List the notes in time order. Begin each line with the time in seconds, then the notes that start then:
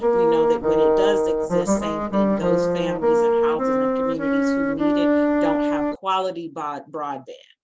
0.00 A#3
0.62 D#3
1.49 F3
1.65 G3
1.79 G#3
2.11 G3
2.40 F3
3.00 A#3
3.57 C4
4.17 C#4
4.77 D4